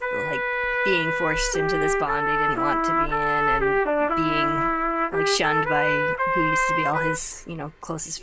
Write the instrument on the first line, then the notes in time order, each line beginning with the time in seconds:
trumpet
0.00 B4
1.53 G4
2.07 A4
2.56 E4
3.10 A4
3.60 G4
3.86 D4
4.10 E4
5.12 G4
5.43 A4
5.65 B4
6.18 C5
6.93 B4